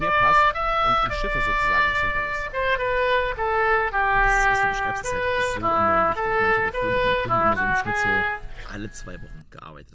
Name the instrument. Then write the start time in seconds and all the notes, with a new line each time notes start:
oboe
0.00 D5
0.53 E5
1.09 D5
2.53 C5
2.78 B4
3.36 A4
3.92 G4
5.03 B4
5.61 E4
6.15 A4
6.73 B4
7.28 E4
7.55 F#4
7.85 G#4